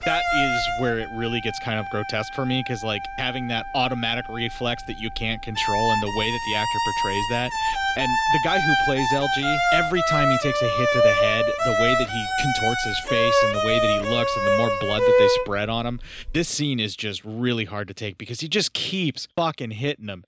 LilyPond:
\new Staff \with { instrumentName = "violin" } { \time 4/4 \tempo 4 = 124 f''2 g''2~ | g''1~ | g''2.~ g''8 a''8~ | a''8 ais''2. a''8 |
g''8 a''4 g''4 a''8 g''8 f''8~ | f''8 e''4 d''2~ d''8 | e''4 fis''2 cis''4 | dis''4 cis''2 b'4 | }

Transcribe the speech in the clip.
That is where it really gets kind of grotesque for me because like having that automatic reflex that you can't control and the way that the actor portrays that. And the guy who plays LG, every time he takes a hit to the head, the way that he contorts his face and the way that he looks and the more blood that they spread on him, this scene is just really hard to take because he just keeps fucking hitting him.